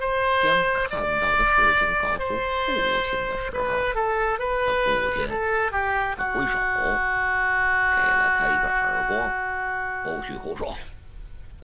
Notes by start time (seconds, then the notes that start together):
0.00 C5
0.89 D5
2.18 C5
3.53 B4
3.95 A4
4.38 B4
5.29 A4
5.71 G4
6.17 F#4